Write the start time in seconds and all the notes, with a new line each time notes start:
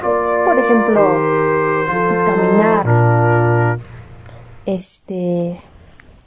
0.00 A#3 F4 D5
0.53 A#4
0.93 D#3 G4 C5
1.86 F3 F4 A4
2.36 D#4
2.83 A#2 D4 F4 A#4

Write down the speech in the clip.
Por ejemplo, caminar, este,